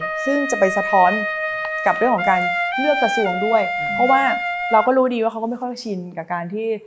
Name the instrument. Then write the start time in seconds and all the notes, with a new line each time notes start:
trumpet
0.00 D#5
2.17 F5
2.72 G5
3.25 F5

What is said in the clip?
ซึ่งจะไปสะท้อนกับเรื่องของการเลือกกระทรวงด้วยเพราะว่าเราก็รู้ดีว่าเขาก็ไม่ค่อยชินกับการที่